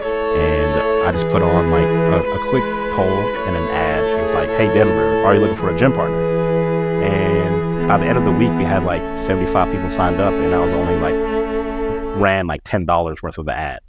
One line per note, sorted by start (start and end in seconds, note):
0.00 1.13 A3
0.00 7.77 E4
0.00 1.13 A4
0.00 1.11 C#5
1.11 2.23 E3
1.11 2.24 G#4
1.11 3.34 B4
2.23 3.34 G#3
2.23 3.90 B4
3.34 4.45 A3
3.34 5.56 C#5
3.90 4.18 A4
4.19 4.47 G#4
4.45 5.56 A2
4.45 5.57 A4
5.57 8.91 E3
5.57 8.90 G#4
5.57 7.81 B4
7.77 8.88 B3
7.77 12.23 E5
8.89 12.23 A3
8.89 12.22 C#4
8.89 12.23 A4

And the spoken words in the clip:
And I just put on like a, a quick poll and an ad. It was like, hey, Denver, are you looking for a gym partner? And by the end of the week, we had like 75 people signed up, and I was only like ran like $10 worth of the ad.